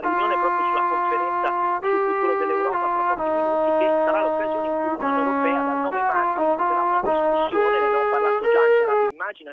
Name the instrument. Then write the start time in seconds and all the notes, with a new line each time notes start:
trombone
0.03 F4
1.82 G4
2.72 F4
3.17 D#4
5.01 C#4
5.91 F#4
6.14 F4
6.37 D#4
6.58 F4
7.05 D#4
7.51 G#4
8.43 A#4
8.87 G#4